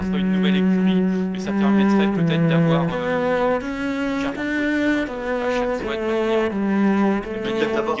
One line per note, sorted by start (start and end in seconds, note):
0.00 1.44 F#3
1.45 2.16 G3
2.16 2.88 E3
2.91 3.61 B3
3.61 4.33 C#4
4.35 5.07 D4
5.07 5.79 B3
5.83 6.51 A3
6.51 7.23 G3
7.24 7.96 A3